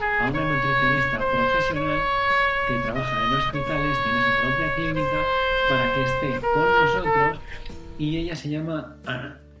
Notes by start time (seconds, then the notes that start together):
0.00 G#4
0.33 C#5
1.19 C5
1.74 C#5
2.94 D#5
3.53 C#5
4.94 C5
6.42 A#4
7.04 A4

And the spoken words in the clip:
a una nutricionista profesional que trabaja en hospitales, tiene su propia clínica, para que esté con nosotros y ella se llama Ana